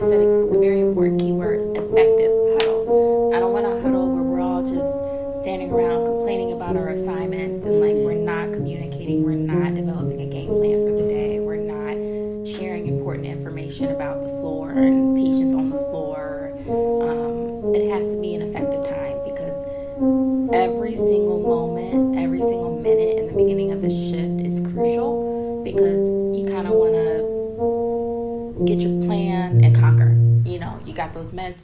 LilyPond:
\new Staff \with { instrumentName = "tuba" } { \time 4/4 \tempo 4 = 63 gis8 g8 f8 gis8 a4 ais4 | c'4 cis'4 ais4 fis4 | gis4 cis8 dis8 f8 cis8 gis4~ | gis4. cis4 cis'4 c'8~ |
c'8 cis'4 ais4 gis4 cis'8~ | cis'4 c'8 ais8 gis8 ais8 c'8 ais8 | a8 g8 f4 ais4 g4 | a4 ais4 f4 ais,4 | }